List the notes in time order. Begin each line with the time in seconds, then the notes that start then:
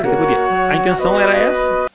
0.00 A#3 F#4 C#5 F#5
0.49 F#3
0.98 B3 B4 D#5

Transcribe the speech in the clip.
a categoria. A intenção era essa,